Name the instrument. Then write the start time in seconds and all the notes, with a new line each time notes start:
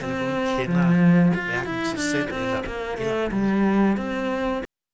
cello
0.00 C4
0.66 F3
1.34 F4
1.65 E4
1.95 D4
2.30 C4
2.66 A#3
2.97 A3
3.31 G3
3.97 C4